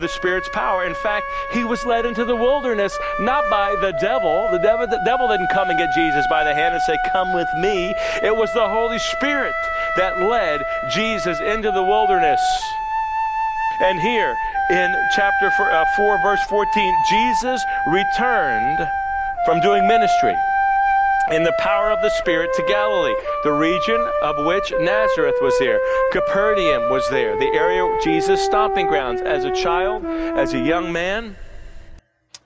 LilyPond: \new Staff \with { instrumentName = "flute" } { \time 4/4 \tempo 4 = 62 cis''2. d''4 | e''4 fis''2. | e''1 | fis''4 a''2 g''4~ |
g''4 a''4 g''2 | f''4 g''4 e''4 c''4 | d''4. c''8 b'8 c''8 d''4 | a'4 g'4 fis'4 e'4 | }